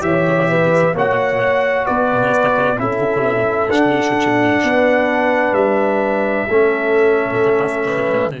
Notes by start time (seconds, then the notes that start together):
0.00 E3 G4 C#5 E5
0.49 B4
0.93 A#3 F#4 C#5 F#5
1.85 B3 B4 D5
2.77 C#4 E4 A4 E5
3.70 D4 F#5
4.63 B3 B4
5.52 G3 E5
6.47 A3 C#4 A4
7.86 B4